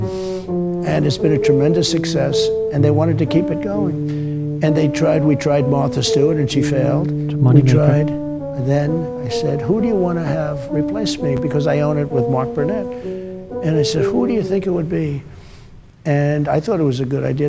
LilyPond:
\new Staff \with { instrumentName = "tuba" } { \time 4/4 \tempo 4 = 129 fis4 f4 fis8 gis8 a4 | e4 a4 a,4 d'4 | d2 d'4 cis'4 | b4 a4 d2~ |
d4 d'4 cis'4 b4 | ais4 b4 cis'4 d'4 | b2 ais4 b4 | fis4 b8 a8 g4 fis4 | }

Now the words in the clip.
up. And it's been a tremendous success, and they wanted to keep it going. And they tried, we tried Martha Stewart, and she failed. we maker. tried then I said, Who do you want to have replace me? Because I own it with Mark Burnett. And I said, Who do you think it would be? And I thought it was a good idea.